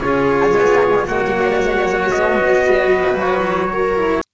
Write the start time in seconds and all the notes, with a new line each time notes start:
0.00 C#4 F4 G#4 C#5
0.57 B3
1.07 A#3 F#4 C#5 F#5
2.10 B3 D#5
2.65 B4
3.14 F#3 C#5
3.71 A#4
3.96 E4